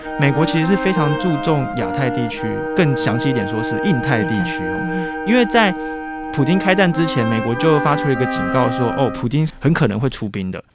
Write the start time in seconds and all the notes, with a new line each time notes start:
0.00 D#4 A#4 G5
0.31 D4
0.60 C4 C5
0.93 A#3
1.17 G#3 F5
1.74 A#3 D4 A#4
2.31 D#3 D#4 G5
6.35 D#4
6.91 C4 C5
7.51 B3 D4 G4
8.10 C4 D#5